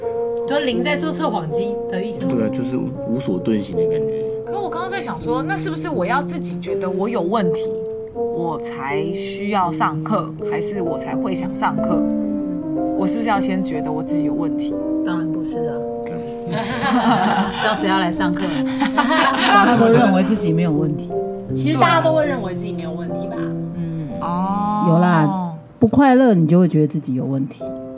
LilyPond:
\new Staff \with { instrumentName = "tuba" } { \time 4/4 \tempo 4 = 81 ais4 f4 ais4 c'4 | cis'4 a4 ais4 dis4 | f4 g4 a4 ais4 | g4 dis4 gis8 ais8 c'4 |
d'4 dis'8 d'8 c'4 d'4 | dis'4 ais2. | dis'8 d'8 c'4. b8 c'8 gis8 | f8 g8 c4 f4. e8 | }